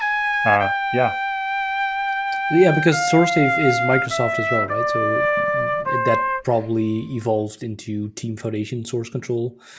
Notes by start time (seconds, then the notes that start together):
0.00 G#5
0.59 G5
2.91 F5
4.09 E5
4.69 D5
5.85 C5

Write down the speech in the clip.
Uh, yeah. Yeah, because SourceSafe is Microsoft as well, right? So that probably evolved into Team Foundation source control,